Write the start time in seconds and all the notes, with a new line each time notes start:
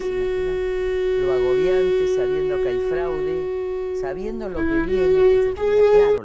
0.00 F#4
4.55 E4
4.88 F#4
5.56 G#4